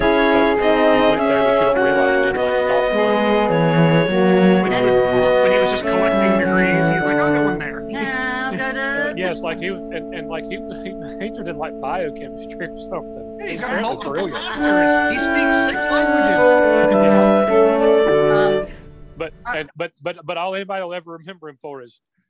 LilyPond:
<<
  \new Staff \with { instrumentName = "clarinet" } { \time 4/4 \tempo 4 = 103 cis''4 dis''4 e''4 fis''4 | dis''2 cis''2 | dis''2 e''4 fis''4~ | fis''4 e''2.~ |
e''1~ | e''1~ | e''4 fis''4 g''4 fis''4~ | fis''4 e''4. d''4. | }
  \new Staff \with { instrumentName = "saxophone" } { \time 4/4 gis'2. fis'4~ | fis'4 gis'2 fis'4~ | fis'2 a'2~ | a'1~ |
a'1~ | a'1~ | a'1 | b'2 a'2 | }
  \new Staff \with { instrumentName = "horn" } { \time 4/4 e'4 dis'4 cis'2 | b2. ais4 | b2 cis'2 | d'4 cis'2.~ |
cis'1~ | cis'1~ | cis'4 d'4 e'4 d'4~ | d'2 cis'4 fis'4 | }
  \new Staff \with { instrumentName = "cello" } { \time 4/4 cis'4 c'4 cis'4 ais4 | b4 gis4 e4 fis4 | b,4 b4 a8 g8 fis8 e8 | d4 a2.~ |
a1~ | a1~ | a4 d'4 cis'4 d'8 cis'8 | b8 a8 g4 a4 d4 | }
>>